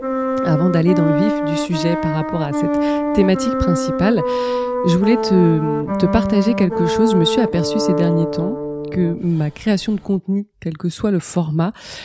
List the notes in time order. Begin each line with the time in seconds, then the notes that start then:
0.00 C4
0.85 D4
1.70 D#4
2.49 D4
3.32 C4
4.15 B3
5.00 A3
5.86 G3
6.69 A3
7.50 D3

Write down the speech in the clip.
Avant d'aller dans le vif du sujet par rapport à cette thématique principale, je voulais te, te partager quelque chose. Je me suis aperçue ces derniers temps que ma création de contenu, quel que soit le format,